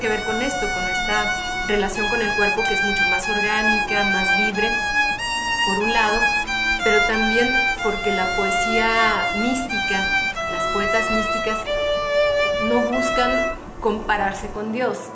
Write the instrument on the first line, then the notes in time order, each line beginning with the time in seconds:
violin
0.00 F#5
1.94 G#5
2.57 G5
3.22 G#5
3.87 G5
4.54 G#5
5.18 A#5
5.80 G#5
6.47 G5
6.79 F5
7.13 G5
7.77 F5
9.68 G5
10.35 E5
11.66 D5
12.91 E5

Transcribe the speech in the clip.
que ver con esto, con esta relación con el cuerpo que es mucho más orgánica, más libre, por un lado, pero también porque la poesía mística las poetas místicas no buscan compararse con Dios,